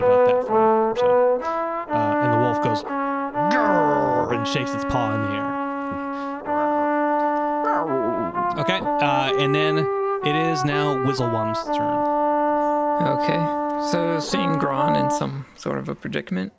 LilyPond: \new Staff \with { instrumentName = "trombone" } { \time 4/4 \tempo 4 = 126 b4 a4 b4 e'4 | d'2 cis'4 d'4~ | d'4 cis'2.~ | cis'4. d'2~ d'8~ |
d'8 e'4 f'8 e'8 d'4 g'8~ | g'4. fis'4 g'4 e'8~ | e'8 d'2.~ d'8~ | d'2 cis'4 d'4 | }